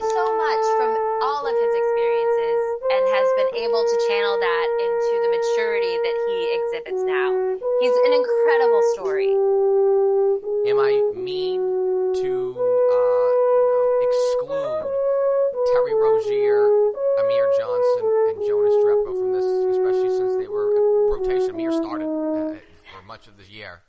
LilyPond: \new Staff \with { instrumentName = "horn" } { \time 4/4 \tempo 4 = 85 a'2 ais'2 | c''4 ais'2.~ | ais'4.~ ais'16 fis'4 b'4 ais'16~ | ais'8. g'2 gis'4 fis'16~ |
fis'4.~ fis'16 b'2~ b'16~ | b'8 cis''16 dis''16 cis''4 b'8 a'8 gis'4 | cis''4 b'8 a'8 gis'4 fis'4~ | fis'4 gis'4 fis'8 e'8 dis'4 | }